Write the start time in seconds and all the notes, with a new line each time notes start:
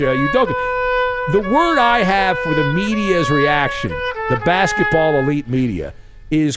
0.00 C#5
0.45 B4
1.42 C#5
2.17 B4
2.90 C#5
3.89 B4
4.14 A4
4.40 G#4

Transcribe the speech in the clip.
uh, Udoka. The word I have for the media's reaction, the basketball elite media, is